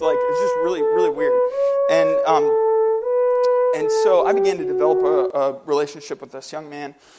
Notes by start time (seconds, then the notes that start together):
0.00 B4
0.76 A4
1.16 B4
1.51 C#5
2.26 A4
3.02 B4
3.78 A4
4.17 G4
4.57 F#4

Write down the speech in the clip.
Like it's just really, really weird. And um, and so I began to develop a, a, relationship with this young man.